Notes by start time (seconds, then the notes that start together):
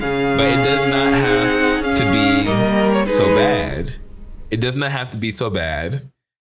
0.00 C#3 C#4 G#4 F5
0.62 C#4
1.21 C4 D#4 F#5
1.79 C#4 F5
2.44 G3 A#3 A#4 D#5
2.92 C#5
3.06 G#3 D#4 G#4 B4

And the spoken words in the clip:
But it does not have to be so bad. It does not have to be so bad.